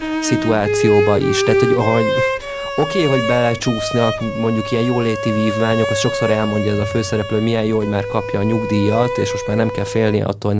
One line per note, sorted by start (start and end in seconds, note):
0.00 0.59 D#4
0.63 1.20 G#4
1.20 1.79 G4
1.79 2.39 C5
2.41 3.61 C#5
3.62 4.19 D#5
4.19 7.79 C#5
7.79 10.18 B4